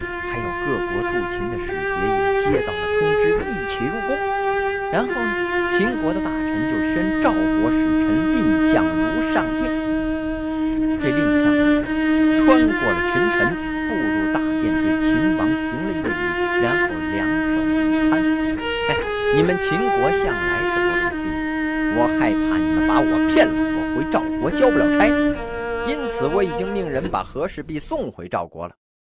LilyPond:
\new Staff \with { instrumentName = "cello" } { \time 4/4 \tempo 4 = 71 f'2 g'4 gis'4 | g'2 f'4 dis'4~ | dis'1~ | dis'4 d'4 dis'4 f'4 |
dis'2. f'4 | dis'2 ais'8 gis'8 g'4 | f'4 dis'2.~ | dis'4 d'4 ais2 | }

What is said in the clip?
还有各国驻秦的使节也接到了通知，一起入宫。然后呢，秦国的大臣就宣赵国使臣蔺相如上殿。这蔺相如啊，穿过了群臣，步入大殿，对秦王行了一礼，然后两手一摊：“，你们秦国向来是不重信用，我害怕你们把我骗了，我回赵国交不了差。”因此，我已经命人把和氏璧送回赵国了。